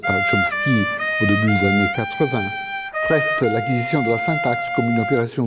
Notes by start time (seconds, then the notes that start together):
0.02 F5
0.51 D5
0.98 D#5
1.47 F5
1.94 G5
2.93 D#5
3.43 F5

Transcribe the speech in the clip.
par Chomsky au début des années 80, traite l'acquisition de la syntaxe comme une opération